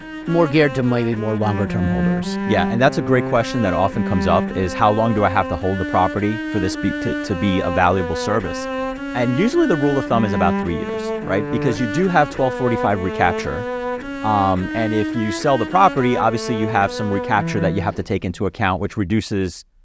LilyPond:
\new Staff \with { instrumentName = "cello" } { \time 4/4 \tempo 4 = 107 dis'8 cis'8 c'8 ais8 gis8 g8 f4 | g4 c4 c'4 g4 | c'2 d'4 dis'4 | d'4 c'4 b4 c'4 |
cis'4 d'4 g4 a4 | d4 d'8 cis'8 b4 a4 | b4 cis'4 dis'4 e'8 dis'8 | cis'8 b8 a4 b4 e4 | }